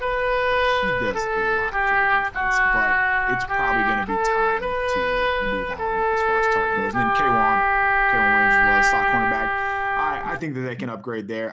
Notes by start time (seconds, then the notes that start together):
0.00 B4
1.14 A4
1.72 G4
2.34 F#4
3.48 G4
4.07 A4
4.60 B4
5.78 A4
6.93 G4